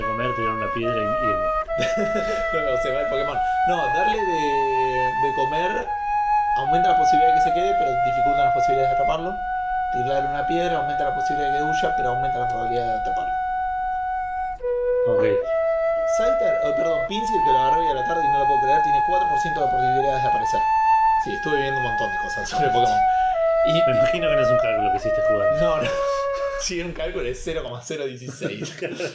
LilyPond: \new Staff \with { instrumentName = "flute" } { \time 4/4 \tempo 4 = 72 cis''4 dis''4 e''2 | fis''8 gis''8 a''2 gis''4 | fis''4 f''2 fis''4~ | fis''1~ |
fis''4. b'4 e''4.~ | e''8 a''4 gis''2 fis''8 | gis''8 a''4 gis''4. fis''4 | e''4 dis''8 e''16 fis''16 dis''4 cis''4 | }